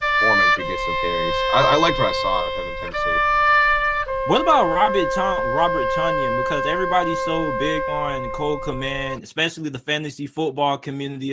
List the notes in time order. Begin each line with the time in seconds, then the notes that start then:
0.01 D5
0.58 C5
2.93 D5
4.06 C5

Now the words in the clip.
Foreman could get some carries. I, I liked what I saw of him in Tennessee. What about Robert Ton- Robert Tonyan? Because everybody's so big on Cole Kmet, especially the fantasy football community.